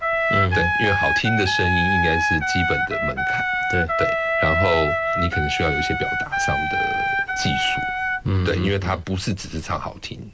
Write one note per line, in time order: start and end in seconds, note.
0.00 0.48 E5
0.50 1.23 G#5
1.23 1.45 F#5
1.45 2.40 G#5
2.40 2.88 F#5
2.90 3.14 E5
3.16 3.87 F#5
3.87 5.30 E5
5.30 6.27 F#5
6.31 7.26 G5
7.26 8.23 F#5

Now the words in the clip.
嗯，对，因为好听的声音应该是基本的门槛。对对，然后你可能需要有一些表达上的技术。嗯，对，因为它不是只是唱好听。